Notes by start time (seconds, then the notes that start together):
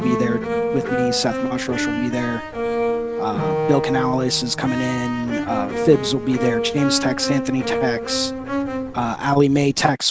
0.00 A3
0.43 A#3
0.87 B3
1.27 C4
1.72 D4
2.10 D#4
2.53 A#3
3.37 D#3
4.64 D#4
5.29 D4
5.47 C4
5.70 A#3
5.91 G#3
6.34 A#3
6.76 C#4
7.17 C4
7.61 A#3
8.04 C4
8.47 C#4
8.66 C4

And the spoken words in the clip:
be there with me. Seth Mushrush will be there. Uh, Bill Canales is coming in. Uh, Fibs will be there. James Tex, Anthony Tex, uh, Ali May Tex